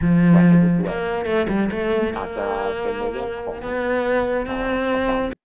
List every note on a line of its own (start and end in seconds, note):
0.01 0.86 F3
0.87 1.25 A#3
1.25 1.46 A3
1.48 1.69 G3
1.71 2.13 A3
2.13 3.62 A#3
3.62 4.46 B3
4.46 5.31 C4